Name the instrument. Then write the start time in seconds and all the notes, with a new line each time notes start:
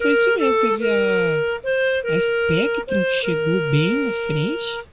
clarinet
0.00 A#4
0.38 A4
0.79 A#4
1.63 C5
2.03 A#4
2.87 C5
3.22 A#4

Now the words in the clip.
foi isso mesmo. Teve a. A Spectrum que chegou bem na frente.